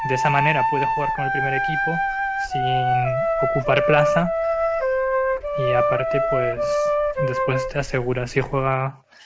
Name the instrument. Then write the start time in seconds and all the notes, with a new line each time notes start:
flute
0.00 A5
1.16 G5
2.48 F#5
3.04 E5
3.63 D5
4.23 E5
4.80 C5
5.42 D5
5.97 E5
6.56 D5
7.15 C5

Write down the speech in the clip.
de esa manera puede jugar con el primer equipo sin ocupar plaza. Y aparte pues después te asegura si juega